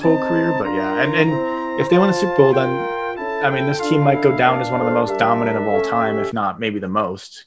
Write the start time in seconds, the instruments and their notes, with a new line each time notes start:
0.00 tuba C4, trombone D#4, horn C5, trumpet A5
0.63 tuba D4, trombone F4, horn A#4, trumpet A#5
1.27 trombone C4, tuba E4, horn C5
1.90 trombone F4, tuba F4, trumpet A5
2.52 horn A#4, trumpet G5
3.15 tuba C#4, trombone E4, horn A4, trumpet A5
3.50 trumpet G5
3.78 tuba D4, trombone F4, trumpet F5
4.11 trombone E4
4.40 tuba A#3, trombone D4, horn D5
4.76 tuba A3, horn C5
5.04 tuba G3, horn A#4, trumpet E5
5.69 tuba A3, trombone C#4, horn A4
6.02 horn G4